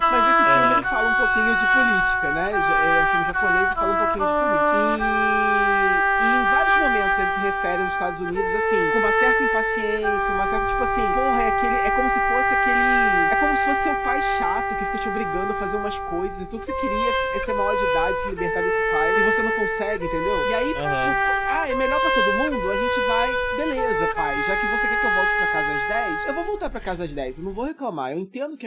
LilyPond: \new Staff \with { instrumentName = "oboe" } { \time 4/4 \tempo 4 = 72 e'4 fis'2 g'4 | fis'8 e'8 d'4 g'2~ | g'2 a'2 | g'1~ |
g'1 | c''4 b'4 a'2 | b'4 g'4 c''4 b'4~ | b'8 a'8 gis'2. | }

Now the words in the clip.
Mas esse filme Aham. ele fala um pouquinho de política, né? É um filme japonês e fala um pouquinho de política. E, e em vários momentos ele se refere aos Estados Unidos assim, com uma certa impaciência, uma certa tipo assim, porra, é aquele. É como se fosse aquele. É como se fosse seu pai chato que fica te obrigando a fazer umas coisas e tudo que você queria é ser maior de idade, se libertar desse pai, e você não consegue, entendeu? E aí, Aham. tu- ah, é melhor pra todo mundo? A gente vai, beleza, pai, já que você quer que eu volte pra casa às 10, eu vou voltar pra casa às 10, eu não vou reclamar, eu entendo que